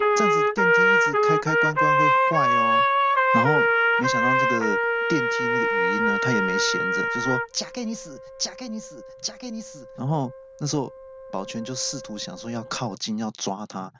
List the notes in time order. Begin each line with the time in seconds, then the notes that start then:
0.00 G#4
0.57 A#4
1.13 G#4
1.45 A#4
1.76 C5
2.32 C#5
3.15 C5
3.45 A#4
4.03 C5
4.61 A#4
7.49 C5